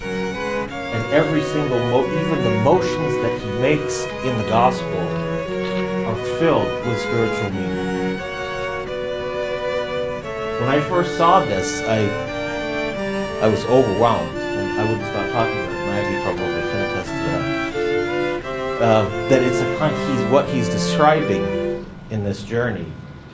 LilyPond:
<<
  \new Staff \with { instrumentName = "violin" } { \time 4/4 \tempo 4 = 88 fis''4 f''4 dis''4 cis''4 | b'4 dis''2 cis''4~ | cis''4 dis''4 f''4 fis''4~ | fis''4 d''2 e''4 |
fis''2 g''4 ais''4~ | ais''4 a''4 g''4 a''4 | g''4 a''8 g''8 f''4 e''4 | f''4 e''4 d''2 | }
  \new Staff \with { instrumentName = "violin" } { \time 4/4 ais'8 b'8 cis''4. b'4 ais'8 | fis'4 b'2. | ais'4 b'2 ais'4 | cis''4 b'2 cis''4 |
d''1~ | d''2~ d''8 c''4. | d''4 e''4 a'8 b'8 c''4~ | c''2. b'4 | }
  \new Staff \with { instrumentName = "viola" } { \time 4/4 cis'4. fis'2~ fis'8 | dis'4 fis'4 gis'2 | fis'2 gis'4 cis'4 | fis'2. a'4~ |
a'2 d'4 g'4~ | g'4 f'4 g'4 f'4~ | f'4 e'4 f'4 g'4 | f'4 g'4 a'4 g'8 f'8 | }
  \new Staff \with { instrumentName = "cello" } { \time 4/4 fis8 gis8 ais4 b4 fis4 | b,4 b8 ais8 gis8 fis8 e4 | fis4 b4 gis4 fis4 | ais4 b2 a4 |
d'4. c'8 ais8 a8 g8 a8 | ais8 c'8 d'4 e'4 f'4 | b4 cis'4 d'4 c'8 ais8 | a4 g4 f4 g4 | }
>>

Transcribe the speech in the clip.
and every single mo- even the motions that he makes in the gospel are filled with spiritual meaning. When i first saw this i i was overwhelmed and i wouldn't stop talking about it. Maggie probably can attest to that. Uh, that it's a kind he's what he's describing in this journey